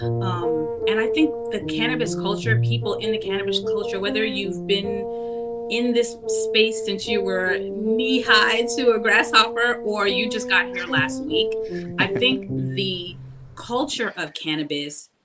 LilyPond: \new Staff \with { instrumentName = "tuba" } { \time 4/4 \tempo 4 = 149 ais,4 ais4 a4 ais4 | dis4 f4 ais,4 ais8 a8 | g4 a8 ais8 c'4 f4 | ais2.~ ais8 a8~ |
a4. ais4 g4 a8~ | a8 ais2.~ ais8~ | ais4 b2 c'4 | a4 f4 g4 c4 | }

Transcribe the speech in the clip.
Um, and I think the cannabis culture, people in the cannabis culture, whether you've been in this space since you were knee high to a grasshopper or you just got here last week, I think the culture of cannabis